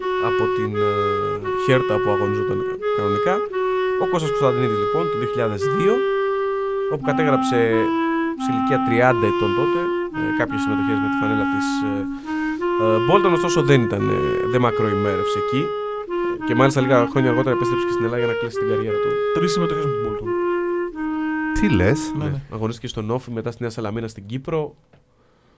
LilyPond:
\new Staff \with { instrumentName = "clarinet" } { \time 4/4 \tempo 4 = 86 fis'4 gis'4 fis'2 | gis'4 fis'4 gis'2 | g'2 c'4 e'4 | c'4 f'4. dis'8 cis'4~ |
cis'4. dis'8 f'2 | fis'4 gis'2 f'8 dis'8 | cis'8 dis'8 f'4 ais'8 g'8 gis'4~ | gis'4 f'4 dis'2 | }